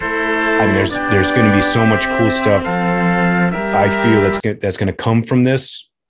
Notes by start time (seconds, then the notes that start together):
0.00 A3 E4 A4 C5
0.87 B3 D4 G4 D5
1.74 C4 E5
2.63 F3 A4 F5
3.51 G3 G4 A#4 E5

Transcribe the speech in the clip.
I mean, there's there's going to be so much cool stuff. I feel that's going that's going to come from this